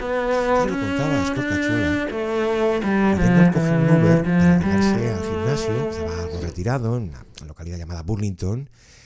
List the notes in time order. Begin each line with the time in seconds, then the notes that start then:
0.00 B3
0.69 C#4
1.36 D4
2.10 A3
2.83 G3
3.17 F3
3.52 E3
4.25 F3
4.62 G3
4.98 A3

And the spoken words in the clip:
Yo se lo contaba a Scott Cacciola y Degnault coge un Uber para llegarse al gimnasio, que estaba algo retirado, en una localidad llamada Burlington,